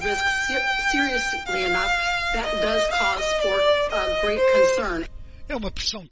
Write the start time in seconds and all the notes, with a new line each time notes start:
0.00 G5
1.45 F5
2.43 D#5
2.91 F5
3.18 D#5
3.40 D5
3.90 D#5
4.36 C5